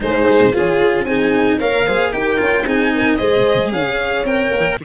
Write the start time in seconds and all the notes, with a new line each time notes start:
0.00 G#3 D#4 G#4 C5
0.51 C#4 F4 G#4
1.04 C4 D#4 G#4 G#5
1.58 A#3 A#4 C#5 F5
1.85 G#4 C5
2.12 D#4 G4 A#4 G5
2.37 C#4 F4
2.65 C4 D#4 G#4 G#5
2.94 A#4
3.15 G#3 G#4 C5 D#5
3.71 C#4 C#5 F5
4.23 C4 A#4 G5
4.51 A#3